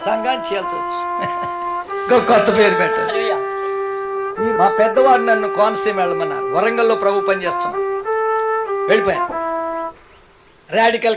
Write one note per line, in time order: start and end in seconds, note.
0.00 0.61 E4
0.61 1.85 F4
1.88 2.50 G4
2.50 3.11 A4
3.11 4.35 G4
4.35 4.94 A4
4.94 7.42 G4
7.44 7.73 F4
7.73 8.04 G4
8.04 8.66 A4
8.66 9.12 G4
9.13 9.28 F4
9.31 9.93 E4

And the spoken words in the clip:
సంఘాన్ని చీల్చవచ్చు ఇంకో కొత్త పేరు పెట్టచ్చు. మా పెద్దవాడు నన్ను కోనసీమ వెళ్ళమన్నారు. వరంగల్లో ప్రభు పనిచేస్తున్నారు వెళ్ళిపోయాను. రాడికల్